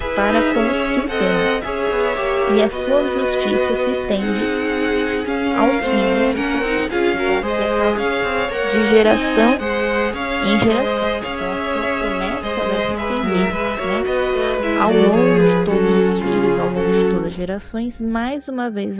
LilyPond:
<<
  \new Staff \with { instrumentName = "violin" } { \time 4/4 \tempo 4 = 111 e''2 fis''4 e''4~ | e''4 dis''2~ dis''8. fis''16~ | fis''4.~ fis''16 f''2 fis''16~ | fis''8. f''4 dis''4 f''4 fis''16~ |
fis''8. gis''4 fis''4 f''4 dis''16~ | dis''8. f''16 e''2 dis''4 | e''2 dis''4 e''8 d''8 | cis''8 b'8 a'4 gis'4 a'4 | }
  \new Staff \with { instrumentName = "violin" } { \time 4/4 b'4 cis''4 dis''4 cis''4~ | cis''4 b'2~ b'8. gis'16~ | gis'2~ gis'16 ais'8 c''4 ais'16~ | ais'8. gis'8 ais'8 c''4 cis''4~ cis''16~ |
cis''8. dis''4 c''4 cis''4 c''16~ | c''8. cis''2~ cis''16 c''4 | b'8 ais'8 b'8 cis''8 b'4. a'8 | gis'4 fis'4 f'4 fis'4 | }
  \new Staff \with { instrumentName = "viola" } { \time 4/4 gis'2 a'4 gis'4 | g'4 fis'2~ fis'8. dis'16~ | dis'4.~ dis'16 cis'4 c'4 cis'16~ | cis'16 dis'8 f'8 fis'8 gis'2 ais'16~ |
ais'8. dis'4 gis'2~ gis'16~ | gis'1~ | gis'4. fis'4. e'8 fis'8 | gis'4 cis'2. | }
  \new Staff \with { instrumentName = "cello" } { \time 4/4 e'8 dis'8 cis'4 c'4 cis'8 b8 | ais4 b2~ b8. c'16~ | c'4.~ c'16 cis'4 a4 ais16~ | ais16 c'8 cis'4 gis4 cis'8 c'8 ais16~ |
ais8. c'4 gis4 cis'4 gis16~ | gis8. cis'2~ cis'16 gis4~ | gis8 fis8 gis8 ais8 b8 a8 gis8 fis8 | f4 fis4 cis4 fis4 | }
>>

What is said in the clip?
para com os que o temem, e a sua justiça se estende aos filhos de seus filhos. Então, aqui é aquela de geração em geração. Então a sua promessa vai se estender, né? Ao longo de todos os filhos, ao longo de todas as gerações, mais uma vez